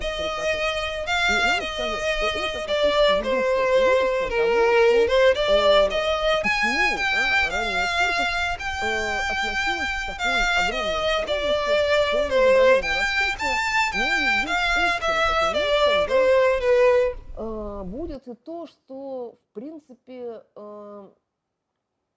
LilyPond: \new Staff \with { instrumentName = "violin" } { \time 4/4 \tempo 4 = 112 dis''2 f''4 dis''4~ | dis''4 d''4 c''2 | ais'4. c''8 d''4 dis''4 | gis''4 g''4 f''2 |
g''2. f''4 | dis''4 d''2 c''4 | g''4 a''4 g''4 f''4 | e''4 d''4 c''4 b'4 | }